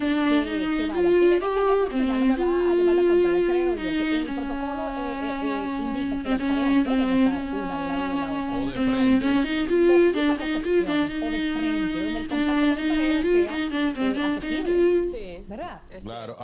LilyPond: \new Staff \with { instrumentName = "viola" } { \time 4/4 \tempo 4 = 127 d'4 dis'4 f'4 g'4 | c'4 f'2. | dis'4 cis'2.~ | cis'4~ cis'16 c'16 cis'4 c'4 cis'8~ |
cis'2~ cis'8 c'4 cis'8 | dis'8 f'4 d'8 dis'8 f'8 d'8 dis'8~ | dis'2 d'4 dis'4 | f'8 dis'8 d'8 c'8 d'8 dis'8 f'4 | }